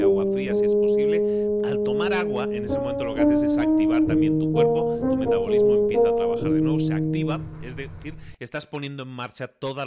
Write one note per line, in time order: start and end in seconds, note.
0.00 0.47 G3
0.47 2.67 G#3
2.68 3.15 C#4
3.17 3.59 D4
3.59 4.05 D#4
4.07 4.53 D#3
4.53 5.00 A#3
5.01 5.25 C4
5.25 5.46 A#3
5.46 5.92 G#3
5.93 6.40 A#3
6.41 7.34 D#3